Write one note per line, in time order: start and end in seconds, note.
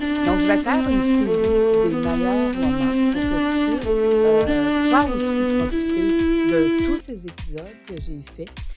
0.00 0.64 D4
0.64 1.26 C4
1.26 1.90 A3
1.91 2.54 B3
2.54 3.15 C4
3.15 3.79 D4
3.85 4.46 A3
4.46 5.06 D4
5.06 5.70 B3
5.71 6.99 E4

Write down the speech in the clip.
Donc, je vais faire une série des meilleurs moments pour que tu puisses, euh, toi aussi, profiter de tous ces épisodes que j'ai faits